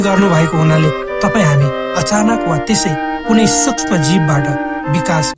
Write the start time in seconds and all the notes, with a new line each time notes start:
0.00 D#4 G4 A#4 D#5
0.51 C4 C5
1.06 B3 D5
1.59 C4 C5 D#5
2.12 D4 F4 A#4 F5
2.67 D#4 G5
3.21 A#3 D4 F5
3.74 D#4 G5
4.29 D4
4.82 C4 C5 A5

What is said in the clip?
गर्नुभएको हुनाले तपाईँ हामी अचानक वा त्यसै कुनै सूक्ष्म जीवबाट विकास